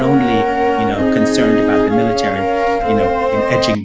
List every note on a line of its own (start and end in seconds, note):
0.00 0.94 A#3
0.00 0.94 C#4
0.00 0.95 A#4
0.00 0.94 F#5
0.94 1.90 C4
0.94 1.88 D#4
0.94 2.37 G#4
0.94 1.88 D#5
1.88 2.81 C#4
1.88 2.83 C#4
1.88 3.29 F5
2.37 2.84 A#4
2.81 3.75 A3
2.81 3.75 C4
2.81 3.75 C5
3.33 3.75 D#5